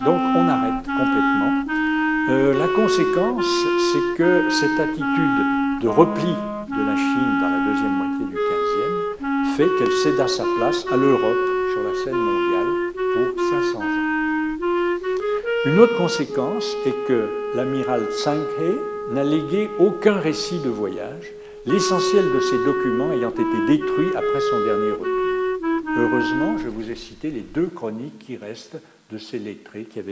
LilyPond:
\new Staff \with { instrumentName = "clarinet" } { \time 4/4 \tempo 4 = 72 c'4 cis'4 dis'4 fis'4 | f'4 dis'4 cis'4 gis4 | cis'2 gis'4 cis'8 fis'8~ | fis'8 f'8 fis'4. f'4 fis'8 |
f'8 dis'4 f'8 fis'16 gis'16 ais'4 gis'8~ | gis'1~ | gis'2 fis'2 | e'8 fis'8 gis'4 fis'8. e'16 dis'4 | }